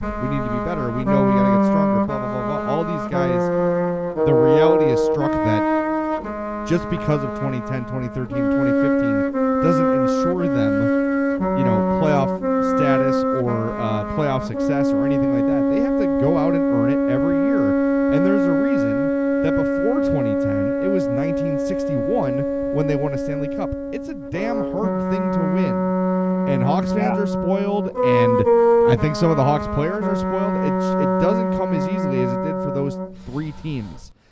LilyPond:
\new Staff \with { instrumentName = "bassoon" } { \time 4/4 \tempo 4 = 58 gis4 g4 gis4 f4 | dis4 dis'4 gis2 | cis'4 c'4 cis'4 fis4 | c'4 gis4 cis'2~ |
cis'1~ | cis'2.~ cis'8 cis8 | fis2. b8 ais8 | gis4 fis2. | }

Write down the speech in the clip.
we need to be better. We know we got to get stronger. Blah blah blah blah. All these guys the reality is struck that just because of 2010, 2013, and 2015 doesn't ensure them, you know, playoff status or uh, playoff success or anything like that. They have to go out and earn it every year. And there's a reason that before 2010, it was 1961 when they won a Stanley Cup. It's a damn hard thing to win. And Hawks fans Yeah. are spoiled, and I think some of the Hawks players are spoiled. It, it doesn't come as easily as it did for those three teams.